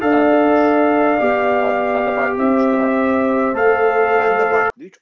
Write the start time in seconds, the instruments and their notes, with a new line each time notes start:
0.00 tuba D4, trombone A4, horn D5, trumpet F5
1.19 tuba B3, trombone G4
2.36 tuba C4, horn C5, trumpet E5
3.52 tuba A3, trombone A4, trumpet F5